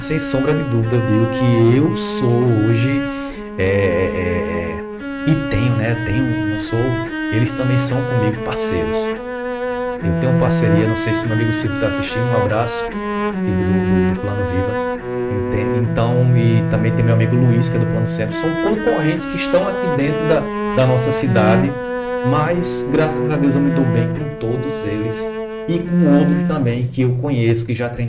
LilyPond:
\new Staff \with { instrumentName = "cello" } { \time 4/4 \tempo 4 = 72 cis'4 c'4 gis4 cis'4 | gis2 cis'4 dis'4 | e'8 dis'8 cis'8 b8 a4 b4 | e4 e'8 dis'8 cis'8 b8 ais8 gis8 |
fis4 b4 b,4 e4~ | e2 e'8 dis'8 cis'8 b8 | a8 gis8 a8 fis8 b4 b,4 | e4 a2 f4 | }